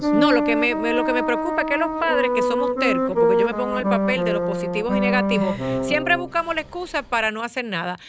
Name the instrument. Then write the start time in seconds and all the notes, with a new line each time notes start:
bassoon
0.00 D4
0.68 D#4
2.06 B3
2.75 C4
3.14 A#3
3.50 G#3
3.82 G3
4.14 F3
4.88 G3
5.56 C3